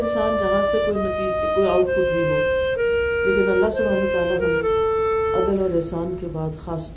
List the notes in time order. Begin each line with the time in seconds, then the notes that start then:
0.00 D5
0.92 D#5
1.85 C5
2.76 A#4
3.72 C5
4.39 A#4
4.62 A4